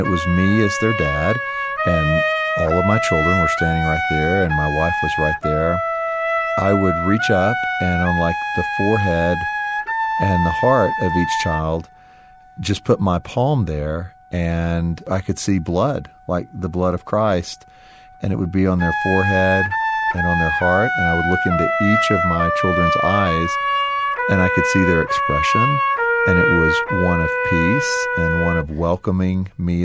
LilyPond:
\new Staff \with { instrumentName = "trumpet" } { \time 4/4 \tempo 4 = 67 cis''2 dis''4 e''4 | fis''4 gis''4 e''2 | fis''4 gis''2 a''4~ | a''4 fis''2.~ |
fis''1~ | fis''4 gis''4 a''8 gis''8 fis''4 | e''4 d''4 cis''4 b'4 | cis''4 ais'4 b'2 | }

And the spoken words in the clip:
it was me as their dad, and all of my children were standing right there, and my wife was right there. I would reach up and on like the forehead and the heart of each child, just put my palm there, and I could see blood, like the blood of Christ, and it would be on their forehead and on their heart. And I would look into each of my children's eyes, and I could see their expression. And it was one of peace and one of welcoming me